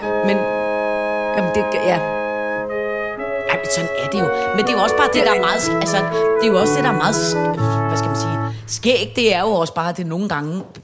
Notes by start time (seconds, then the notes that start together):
0.00 G#3 D#4 C5 G#5
2.68 G#4 D#5
3.17 C#4 C#5 E5
4.13 A#3 F#4 F#5
4.62 B3 B4 D5
4.86 A3
5.13 G#3 B3 E5
5.37 F#3
5.62 E3 E4 A4
5.84 G#4 D5
6.10 A3 A4 C#5
6.35 B4
6.56 D3 F#4
7.07 E3 E4 G#4
7.33 D4
7.55 A2 C#4 E4 A4